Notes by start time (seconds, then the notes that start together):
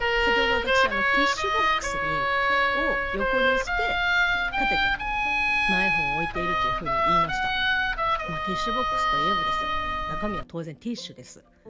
0.00 A#4
0.65 C5
0.90 C#5
1.36 D#5
1.82 C#5
3.18 C5
3.66 F5
4.52 G5
4.99 G#5
6.34 D#5
6.85 E5
7.28 F#5
7.96 E5
8.18 D#5